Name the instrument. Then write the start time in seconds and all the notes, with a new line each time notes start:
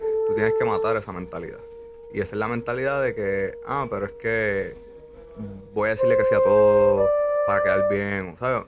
horn
0.00 A4
0.99 A#4
5.97 C5
6.97 D5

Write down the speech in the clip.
tú tienes que matar esa mentalidad. Y esa es la mentalidad de que, ah, pero es que voy a decirle que sí a todo para quedar bien, ¿sabes?